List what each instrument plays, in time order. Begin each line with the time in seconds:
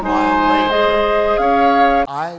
0.00 bassoon G#3, clarinet D#4, oboe C5, flute G#5
0.69 clarinet G#4, flute D#5
1.37 bassoon C#4, oboe C#5, flute F5